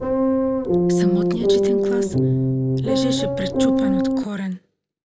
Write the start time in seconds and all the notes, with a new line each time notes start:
0.00 C4
0.68 F3
1.41 G3
2.13 C3
2.86 C4
3.17 C#4
3.55 C4